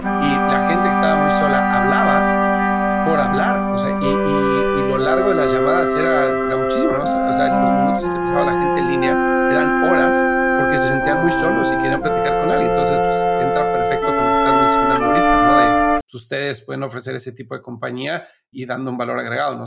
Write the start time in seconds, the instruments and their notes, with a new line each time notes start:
0.00 bassoon G3, clarinet B3, oboe G4, flute D5
4.01 clarinet G4, oboe B4
4.99 bassoon C4, oboe C5, flute E5
7.01 bassoon G#3, clarinet C4, flute F5
7.49 bassoon G3
7.98 bassoon F3, clarinet F4, flute G#5
8.99 bassoon C4, flute G5
10.98 bassoon C3, clarinet E4
12.00 bassoon F3, clarinet A4, flute F5
14.01 bassoon C#4, oboe E5, flute A5
14.99 bassoon D4, oboe D5, flute F5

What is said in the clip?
Y la gente que estaba muy sola hablaba por hablar, o sea, y, y, lo largo de las llamadas era, era muchísimo, ¿no? O sea, los minutos que pasaba la gente en línea eran horas porque se sentían muy solos y querían platicar con alguien. Entonces, pues, entra perfecto con lo que estás mencionando ahorita, ¿no? De pues, ustedes pueden ofrecer ese tipo de compañía y dando un valor agregado, no